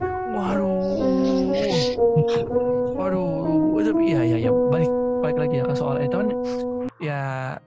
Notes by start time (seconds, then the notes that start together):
0.00 F#4
0.49 C#4
0.99 C4
1.46 C#4
1.70 B3
1.97 A#3
2.49 B3
2.94 C#4
3.43 D#4
3.92 E4
4.43 B3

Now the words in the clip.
Waduh. Waduh. Itu ya ya ya balik balik lagi ya ke soal itu kan ya